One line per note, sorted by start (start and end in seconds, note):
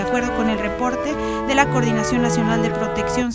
0.00 0.26 B3
0.00 0.54 D4
0.00 1.07 B4
0.00 0.54 F#5
0.26 0.53 A3
0.54 1.08 G#3
0.54 1.61 E4
0.54 0.81 E5
0.81 1.06 D5
1.06 1.61 A3
1.06 2.16 A4
1.06 1.60 C#5
1.60 2.12 D3
1.60 2.15 F#4
1.60 1.87 B4
1.88 2.13 D5
2.12 3.19 E3
2.12 2.68 E4
2.12 3.23 G#4
2.12 2.67 B4
2.69 3.23 B3
2.69 3.22 E5